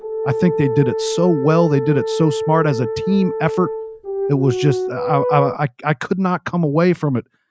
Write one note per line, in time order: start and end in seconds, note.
0.00 4.02 A4
4.03 4.31 G4
4.31 4.93 F#4
4.93 5.54 B4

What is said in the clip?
I think they did it so well. They did it so smart as a team effort. It was just uh, I I I could not come away from it